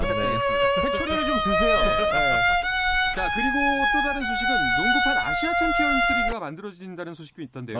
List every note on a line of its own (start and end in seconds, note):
0.02 1.07 C#5
1.07 2.11 D#5
2.11 2.63 F5
2.63 3.15 F#5
3.16 4.20 G#5
4.20 5.25 F#5
5.25 6.30 F5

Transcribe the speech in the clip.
부탁드리겠습니다. 네. 회초리를 좀 드세요. 네. 네. 자, 그리고 또 다른 소식은 농구판 아시아 챔피언스 리그가 만들어진다는 소식도 있던데요.